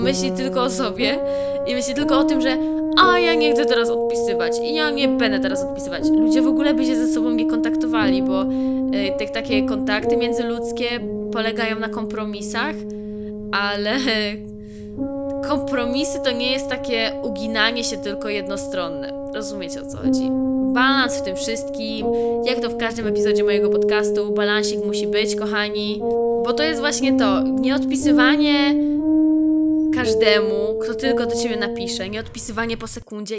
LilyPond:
\new Staff \with { instrumentName = "tuba" } { \time 4/4 \tempo 4 = 60 fis4 cis'4 dis'4 ais4~ | ais4 c'8 cis'8 dis'2 | c'4 cis'8 c'8 ais4 gis4~ | gis2. cis'4~ |
cis'1 | c'4 cis'4 ais4 gis4~ | gis2 ais4 c'4 | d'4 dis'4 a4 ais4 | }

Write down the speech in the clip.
myśli tylko o sobie i myśli tylko o tym, że a ja nie chcę teraz odpisywać i ja nie będę teraz odpisywać. Ludzie w ogóle by się ze sobą nie kontaktowali, bo y, te takie kontakty międzyludzkie polegają na kompromisach, ale kompromisy to nie jest takie uginanie się tylko jednostronne. Rozumiecie o co chodzi? Balans w tym wszystkim, jak to w każdym epizodzie mojego podcastu, balansik musi być, kochani, bo to jest właśnie to, nieodpisywanie każdemu, kto tylko do ciebie napisze, nieodpisywanie po sekundzie